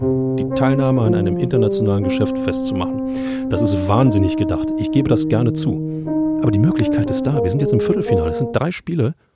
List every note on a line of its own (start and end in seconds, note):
0.00 0.50 C3
0.50 1.00 C4
1.04 1.51 F3
1.51 2.01 G3
2.01 3.52 C4
3.54 4.04 D4
4.05 5.04 D#4
5.04 6.05 D#3
6.06 6.80 D#4
6.80 7.05 D4
7.06 7.31 C4
7.32 7.56 A#3
7.56 8.05 G#3
8.05 8.55 A#3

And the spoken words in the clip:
die Teilnahme an einem internationalen Geschäft festzumachen. Das ist wahnsinnig gedacht. Ich gebe das gerne zu. Aber die Möglichkeit ist da. Wir sind jetzt im Viertelfinale. Es sind drei Spiele